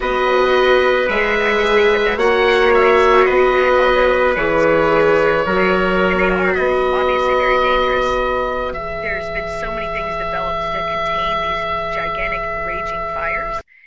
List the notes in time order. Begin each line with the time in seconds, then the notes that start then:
0.00 B3 F#4 B4 D#5
1.08 G#3 G#4 E5
2.17 A#3 F#4 C#5 F#5
2.74 E5
3.25 B3 B4 D#5
4.36 E3 G#4 C#5
5.45 F#3 F#4 A#4
6.54 B3 B4 D#5
8.72 E3 G#4 E5